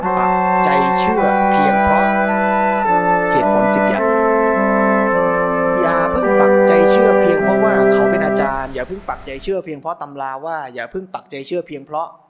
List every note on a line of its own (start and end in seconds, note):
0.00 1.14 F#3
0.00 1.71 F#4
0.00 1.16 C5
0.00 1.13 A5
1.15 2.86 G3
1.15 2.84 B4
1.15 2.26 G5
1.71 2.84 E4
2.26 3.39 A5
2.84 3.43 F3
2.84 3.94 D4
2.84 3.41 A4
3.39 3.98 G3
3.39 3.98 B4
3.39 5.09 E5
3.94 4.54 A3
3.94 6.21 C4
3.94 6.22 A4
4.54 5.10 G3
5.10 6.23 F3
5.10 7.39 D5
6.22 7.37 G3
6.22 7.37 B3
6.22 8.49 G4
7.37 8.50 C3
7.37 8.51 G3
7.37 8.52 E5